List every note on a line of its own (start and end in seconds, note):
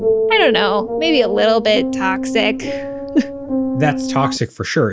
0.00 0.87 A3
0.87 1.73 A#3
1.73 2.60 C4
2.63 3.48 C#4
3.48 4.35 C4